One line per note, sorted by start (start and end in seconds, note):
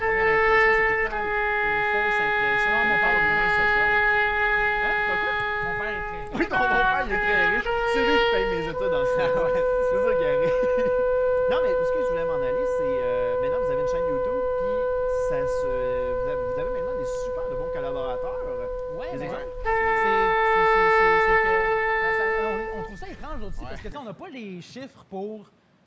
0.00 1.09 A4
1.11 6.50 G#4
6.50 7.05 F#4
7.09 7.64 G#4
7.65 8.72 A#4
8.72 19.63 B4
19.64 22.91 A4